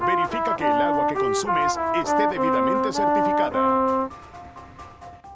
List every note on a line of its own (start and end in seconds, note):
0.00 0.29 F4
0.29 0.59 E4
0.59 1.14 D4
1.14 1.44 G4
1.46 1.75 F4
1.75 2.04 E4
2.05 2.34 D4
2.34 2.93 C4
2.93 3.51 D4
3.52 4.10 C4